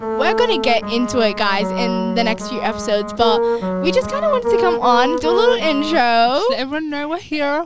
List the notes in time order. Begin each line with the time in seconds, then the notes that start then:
0.00 A3
0.81 G#3
1.58 F#3
2.38 G#3
3.18 A#3
3.60 F#3
4.00 G#3
4.43 A#3
4.80 B3
5.22 A#3
5.59 G#3